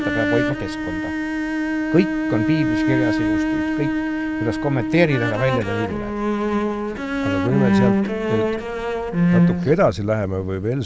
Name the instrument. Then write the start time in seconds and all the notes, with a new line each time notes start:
cello
0.00 D4
0.53 D#4
5.09 D4
5.34 C4
5.62 A#3
5.89 G#3
6.96 C#4
7.50 G3
8.07 A3
8.59 A#3
9.12 F3